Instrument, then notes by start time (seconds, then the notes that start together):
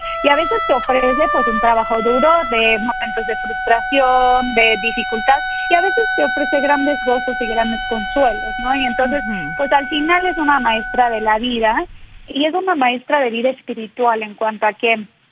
oboe
0.00 E5
0.87 D5
1.74 E5
2.63 F#5